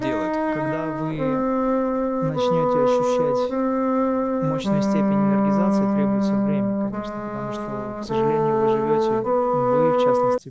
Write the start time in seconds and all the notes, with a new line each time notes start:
0.00 D#4
1.17 C4
2.33 B3
3.48 C4
4.63 G3
6.91 G#3
8.08 A3
9.23 B3